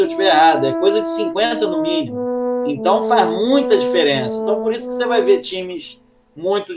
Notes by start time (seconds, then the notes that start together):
0.00 E4
1.39 D#4
2.06 B3
2.75 A3
3.43 B3
4.09 A3
4.76 B3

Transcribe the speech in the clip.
eu estiver errado, é coisa de 50 no mínimo. Então faz muita diferença. Então, por isso que você vai ver times muito